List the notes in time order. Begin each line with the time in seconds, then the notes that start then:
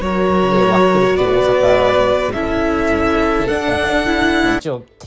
0.00 F#3 F#4 A#4 C#5
1.15 B3 B4 D5
2.32 C#4 E4 A4 E5
3.47 D4 F#5
4.05 E4